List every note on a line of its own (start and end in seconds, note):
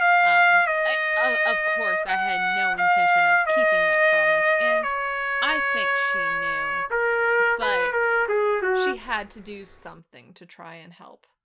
0.00 0.66 F5
0.66 2.04 D#5
2.08 2.76 F#5
2.77 3.45 F5
3.45 4.82 D#5
4.82 6.89 C#5
6.90 7.59 A#4
7.61 7.92 B4
7.92 8.27 A#4
8.28 8.62 G#4
8.62 8.96 F#4